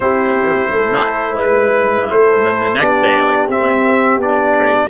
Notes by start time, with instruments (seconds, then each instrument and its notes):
0.00 tuba C4, trombone E4, horn G4, trumpet C5
0.70 tuba A3, horn A4
1.36 tuba G#3, horn B4, trumpet B4
2.10 tuba A3, horn A4, trumpet C5
2.77 tuba B3, trombone D4, horn G4, trumpet D5
3.48 tuba C4, trombone C4, trumpet E5
4.17 tuba B3, trombone D4, trumpet D5